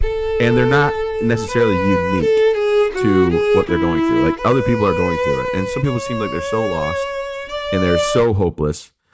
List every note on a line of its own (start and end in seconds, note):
0.02 1.48 A4
1.48 2.21 B4
2.21 2.54 A4
2.54 2.91 G#4
2.94 3.30 F#4
3.30 3.67 G#4
3.68 4.37 E4
4.37 5.83 B4
5.84 7.48 C#5
7.48 8.22 D5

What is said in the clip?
And they're not necessarily unique to what they're going through. Like other people are going through it. And some people seem like they're so lost and they're so hopeless,